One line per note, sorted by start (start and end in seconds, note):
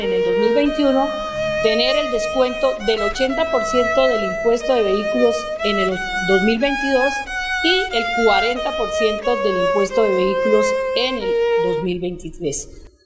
0.00 0.65 A#4
0.65 2.79 D#5
2.79 2.95 F#5
2.97 3.13 E5
3.14 3.28 F#5
3.28 4.59 E5
4.59 5.58 D#5
5.58 5.90 E5
5.90 6.56 F#5
6.60 7.26 G#5
7.26 7.90 F#5
7.90 8.55 F5
8.55 9.21 D#5
9.23 9.89 C#5
9.89 11.19 C5
11.19 11.85 A#4